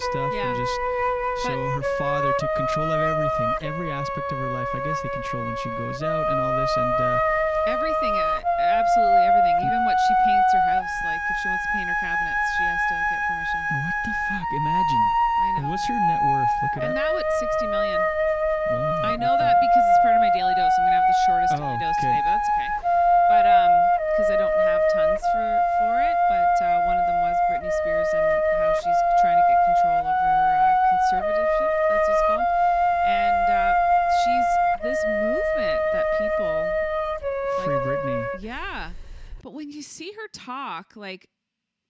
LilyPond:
\new Staff \with { instrumentName = "flute" } { \time 4/4 \tempo 4 = 50 b'4. cis''8 dis''4 cis''4~ | cis''4 dis''2 f''4 | fis''4 gis''2. | ais''4 gis''4 dis''2 |
f''4 fis''4 gis''4 f''4 | dis''4 f''2 dis''4 | f''4 fis''4 dis''4 f''4~ | f''4 dis''2 cis''4 | }